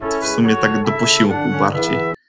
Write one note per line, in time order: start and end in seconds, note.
0.00 0.22 A3
0.00 0.44 C#4
0.00 0.43 E4
0.00 0.20 A4
0.20 0.44 G#3
0.20 0.42 B4
0.43 0.85 F#3
0.43 0.85 F#4
0.43 1.73 A4
0.43 0.85 C#5
0.85 1.29 C#3
0.85 1.28 E4
0.85 1.28 E5
1.29 1.73 D3
1.29 1.50 D4
1.29 1.72 F#5
1.50 1.71 C#4
1.72 2.14 E3
1.72 2.14 B3
1.72 2.14 G#4
1.72 2.14 E5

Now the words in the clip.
w sumie tak do posiłku bardziej?